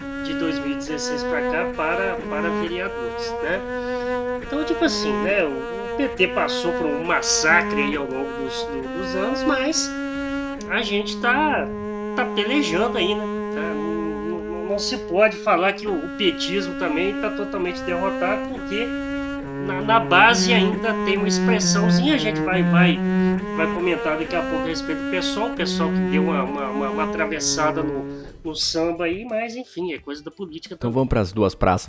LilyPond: \new Staff \with { instrumentName = "cello" } { \time 4/4 \tempo 4 = 68 cis'4 b4 ais8 gis8 ais4 | b4 ais8 gis8 ais4 b4 | ais8 gis8 ais4 c'4 cis'4 | gis1~ |
gis2 cis'2 | c'4 cis'4 cis4 fis8 gis8 | fis8 f8 dis8 f8 fis8 gis8 ais8 c'8 | cis'4 fis4 gis4 cis4 | }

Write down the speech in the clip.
De 2016 para cá para, para vereadores, né? Então, tipo assim, né? O, PT passou por um massacre aí ao longo dos, do, dos anos, mas a gente tá, tá pelejando aí, né? Tá, não, não, se pode falar que o, petismo também está totalmente derrotado, porque na, na, base ainda tem uma expressãozinha, a gente vai, vai, vai comentar daqui a pouco a respeito do pessoal, o pessoal que deu uma, uma, uma, uma atravessada no, no samba aí, mas enfim, é coisa da política Então vamos para as duas praças